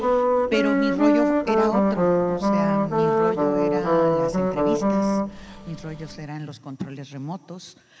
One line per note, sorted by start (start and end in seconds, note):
0.00 0.48 B3
0.51 0.97 C#4
0.97 1.45 D4
1.45 1.69 A3
1.71 1.95 G3
1.95 2.40 F3
2.40 2.87 G3
2.90 3.35 A3
3.35 3.82 D3
3.83 4.31 E3
4.32 4.54 F#3
4.54 4.78 D3
4.79 5.27 G3